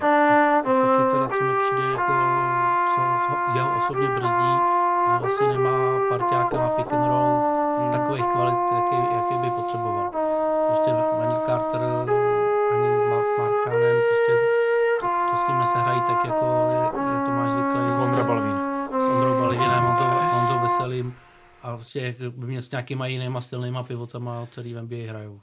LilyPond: \new Staff \with { instrumentName = "trombone" } { \time 4/4 \tempo 4 = 92 d'4 c'4 g'4 f'4~ | f'2 g'8 f'4. | g'16 gis'16 g'4 f'8 dis'8 d'4.~ | d'8 f'2. dis'8~ |
dis'2~ dis'8 gis'4.~ | gis'4 ais'2 f'4~ | f'4 dis'4 cis'2~ | cis'4 c'4 f'2 | }